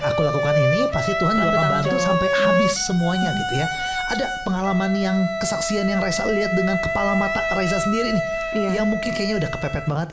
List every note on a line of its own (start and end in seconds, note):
0.00 0.91 D5
0.91 1.84 E5
1.84 2.75 C#5
2.75 4.60 F#5
4.64 9.92 E5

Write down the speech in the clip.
aku lakukan ini, pasti Tuhan Tuhan juga akan bantu jawab. sampai habis semuanya gitu ya. Ada pengalaman yang kesaksian yang Reza lihat dengan kepala mata Reza sendiri nih. Iya. Yang mungkin kayaknya udah kepepet banget,